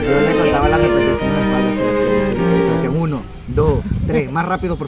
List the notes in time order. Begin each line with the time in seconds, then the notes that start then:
0.00 C4 D#4 A4 F5
0.30 D#5
0.60 A#3 F4 A#4 D5
0.89 G#3
1.17 G3 D#4 D#5
1.75 G#3 G#4 C5
2.06 G3
2.33 F3 C#4 G4 A#4
2.64 E3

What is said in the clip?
Yo No le qué, contaba no las qué. repeticiones en la espalda a Sebastián, así que Sebastián, uno, dos, tres, más rápido por